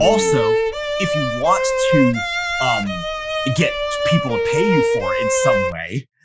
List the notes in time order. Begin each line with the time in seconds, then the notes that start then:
0.02 A4
0.72 D5
1.44 C5
2.13 F5
2.86 D#5
3.59 D5
4.29 A#4
5.00 C5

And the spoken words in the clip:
Also, if you want to um, get people to pay you for it in some way,